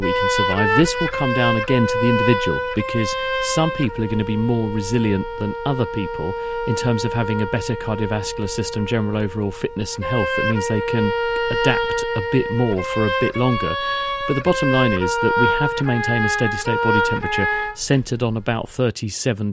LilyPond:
\new Staff \with { instrumentName = "oboe" } { \time 4/4 \tempo 4 = 108 b'4 a'8 b'8 c''4 b'4~ | b'4 c''2 ais'4~ | ais'1~ | ais'1~ |
ais'2 c''4 ais'4~ | ais'2. c''4 | cis''2 c''4 ais'4~ | ais'8 gis'4. ais'4 gis'4 | }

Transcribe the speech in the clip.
we can survive, this will come down again to the individual because some people are going to be more resilient than other people in terms of having a better cardiovascular system, general overall fitness and health. That means they can adapt a bit more for a bit longer. But the bottom line is that we have to maintain a steady state body temperature centered on about 37